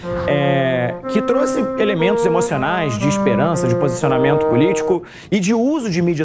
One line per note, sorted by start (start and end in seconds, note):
0.01 1.01 F3
1.02 1.97 C4
1.97 2.47 A#3
2.53 2.99 G#3
2.99 3.49 G3
3.51 4.00 F3
4.00 4.95 D#3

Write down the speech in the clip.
é, que trouxe elementos emocionais de esperança, de posicionamento político e de uso de mídia